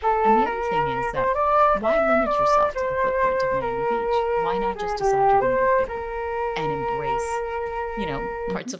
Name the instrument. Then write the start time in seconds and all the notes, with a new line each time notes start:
flute
0.02 A4
0.45 A#4
1.14 C5
1.34 D5
1.82 E5
2.26 D5
2.75 C5
3.61 A#4
4.75 G#4
5.00 G4
5.40 C5
5.87 A#4